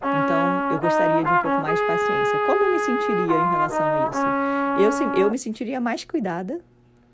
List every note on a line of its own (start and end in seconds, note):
0.02 0.81 C#4
0.81 1.23 D#4
1.25 1.44 F4
1.44 1.64 C#4
1.67 3.29 G#4
3.29 3.70 F4
3.70 4.11 D#4
4.13 5.33 C#4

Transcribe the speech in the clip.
Então, eu gostaria de um pouco mais de paciência. Como eu me sentiria em relação a isso? Eu, eu me sentiria mais cuidada,